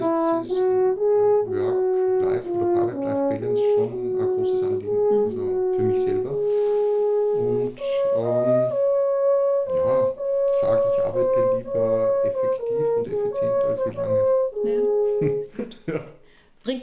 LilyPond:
\new Staff \with { instrumentName = "horn" } { \time 4/4 \tempo 4 = 124 e'4 fis'4 gis'4 fis'4~ | fis'4 f'4 cis'4 gis'4 | fis'2 gis'4 fis'4~ | fis'4 gis'2. |
cis''4 dis''4 cis''2 | c''4 cis''2 c''4 | cis''4. c''8 ais'4 gis'8 cis''8~ | cis''8 c''16 cis''16 c''4 gis'2 | }